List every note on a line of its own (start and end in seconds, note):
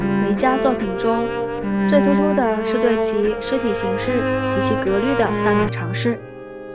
0.00 0.38 G3
0.39 0.80 A3
0.83 1.62 A#3
1.62 2.41 G3
2.41 3.22 A3
3.27 4.06 A#3
4.06 4.87 C4
4.87 5.27 A#3
5.27 5.68 G#3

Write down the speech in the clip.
维加作品中最突出的是对其诗体形式及其格律的大胆尝试。